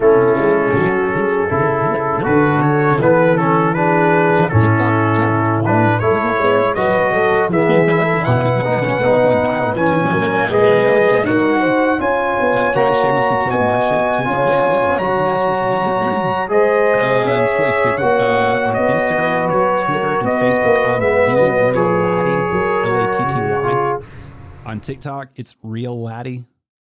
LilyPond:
<<
  \new Staff \with { instrumentName = "trumpet" } { \time 4/4 \tempo 4 = 80 a'2. b'8 cis''8 | b'8 a'8 b'4 a'4. b'8 | cis''4 dis''4 e''4 fis''4~ | fis''4 gis''4 dis''4 fis''4 |
gis''4 ais''4 gis''2 | ais''2 dis''4 e''4 | fis''4 dis''4 cis''4 dis''4 | e''8 dis''8 cis''2. | }
  \new Staff \with { instrumentName = "horn" } { \time 4/4 e'4 fis'8 gis'8 a'2~ | a'4 gis'4 e'2 | a'8 cis''8 b'8 a'8 gis'8. a'16 b'4~ | b'4. ais'8 b'4 ais'8 c''8 |
cis''2 dis''4 cis''4~ | cis''2 c''4 cis''4~ | cis''4. b'4 ais'8 b'4~ | b'2 ais'4 gis'4 | }
  \new Staff \with { instrumentName = "trombone" } { \time 4/4 cis'2 e'4 fis'4 | b8 cis'8 d'4 cis'4. d'8 | e'4 fis'4 b8 e'4 dis'16 cis'16 | dis'4 cis'4 gis'4 fis'4 |
f'4 fis'2 f'4 | fis'2 gis'2 | fis'1 | b4 gis'4. fis'4 f'8 | }
  \new Staff \with { instrumentName = "tuba" } { \time 4/4 a8 gis8 fis4 cis4 d4 | e2 a,2 | a8 gis8 fis4 e4 b,4 | b4 e8 fis8 gis4 dis'4 |
cis'8 b8 ais4 b4 cis'4 | fis2 gis4 cis'4 | ais4 b4 fis4 b8 ais8 | gis8 fis8 f4 fis4 cis4 | }
>>